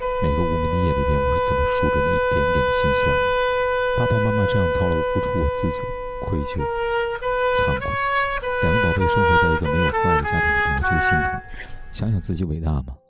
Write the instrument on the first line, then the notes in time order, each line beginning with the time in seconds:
oboe
0.00 B4
6.58 A#4
7.21 B4
7.80 C#5
8.42 B4
8.99 A#4
9.64 B4
9.92 A4
10.23 G#4
10.81 F#4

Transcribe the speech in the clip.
每个无眠的夜里边，我是怎么数着那一点点的心酸呢？爸爸妈妈这样操劳的付出，我自责、愧疚、惭愧。两个宝贝生活在一个没有父爱的家庭里边，我觉得心疼。想想自己伟大吗？